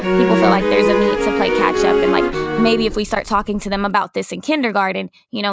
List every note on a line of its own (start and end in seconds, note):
0.00 0.59 F#3
0.00 0.28 F#4
0.00 0.59 A#4
0.00 0.60 C#5
0.28 0.57 E4
0.58 1.14 G#3
0.58 0.85 D#4
0.58 1.45 G#4
0.58 1.16 B4
0.85 0.99 F4
1.03 1.15 D#4
1.14 1.43 A#3
1.14 1.44 C#4
1.14 1.72 A#4
1.44 1.73 B3
1.44 1.74 D#4
1.44 2.03 F#4
1.72 2.01 G#3
1.72 2.32 C#4
1.72 2.30 G#4
2.01 2.15 C#4
2.01 2.32 F4
2.19 2.32 B3
2.32 2.90 D#3
2.32 2.89 A#3
2.32 2.89 F#4
2.32 2.91 F#4